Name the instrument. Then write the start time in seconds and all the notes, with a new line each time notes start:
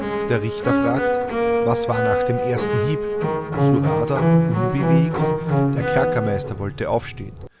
double bass
0.00 G#3
0.63 C#4
0.96 B3
1.29 A#3
1.92 B3
2.59 G#3
3.22 D#3
3.55 C#3
3.85 D#3
4.21 E3
4.53 F#3
4.81 E3
5.18 D#3
5.50 C#3
5.80 B3